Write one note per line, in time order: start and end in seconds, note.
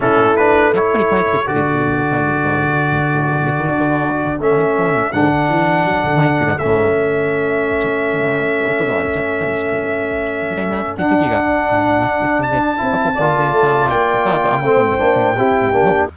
0.00 1.46 A3
0.00 0.37 C#4
0.00 0.73 E4
0.00 0.36 A4
0.36 0.74 D4
0.36 0.73 B4
0.73 1.45 E4
0.73 13.14 A4
0.73 1.47 C#5
1.45 3.67 D3
1.45 4.38 F#4
1.45 4.40 D5
3.68 4.38 D4
4.38 5.12 A3
4.38 5.12 C#4
4.38 5.12 E5
5.12 5.48 D3
5.12 6.59 D4
5.12 6.58 F#5
5.48 5.84 E3
5.84 6.03 F#3
6.03 6.58 D3
6.58 10.96 A3
6.58 11.00 C#4
6.58 10.97 E5
10.96 12.79 D4
10.96 12.77 D4
10.96 12.42 F#5
12.42 13.89 A5
12.77 13.17 C4
12.77 13.14 E4
13.14 13.51 A#3
13.14 14.60 D5
13.20 14.64 F4
13.51 13.87 A3
13.89 14.62 A#3
13.89 16.09 G5
14.62 14.99 A3
14.62 14.98 C4
14.62 15.36 C5
14.98 15.37 A#3
14.98 15.34 D4
15.36 15.71 C4
15.36 15.72 E4
15.36 16.09 G4
15.71 16.08 A#3
15.71 16.09 D4